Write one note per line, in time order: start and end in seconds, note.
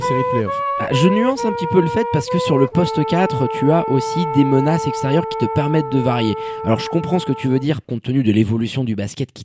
0.00 0.43 B4
0.44 0.89 C#5
0.89 1.34 B4
1.35 2.24 A#4
2.24 2.69 B4
2.71 7.66 A4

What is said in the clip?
série de playoffs. Bah, je nuance un petit peu le fait parce que sur le poste 4, tu as aussi des menaces extérieures qui te permettent de varier. Alors je comprends ce que tu veux dire compte tenu de l'évolution du basket qui